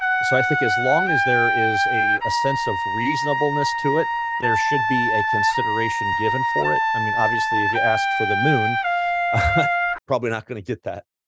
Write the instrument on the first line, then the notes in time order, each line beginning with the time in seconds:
trumpet
0.00 F#5
1.08 G5
2.20 A#5
4.42 A5
5.53 A#5
6.64 A5
7.74 G5
8.83 F5